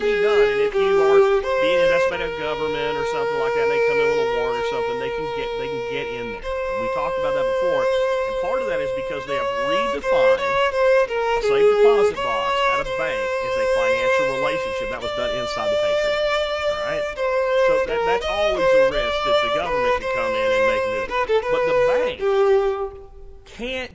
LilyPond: \new Staff \with { instrumentName = "violin" } { \time 4/4 \tempo 4 = 84 gis'4 g'4 c''4 ais'4~ | ais'1~ | ais'4 c''2.~ | c''4 cis''4 c''8 cis''8 c''8 ais'8 |
gis'4 cis''4 c''2~ | c''4 d''2. | c''4 ais'8 dis''8 c''8 d''4 b'8 | c''4. b'16 a'16 b'4 g'4 | }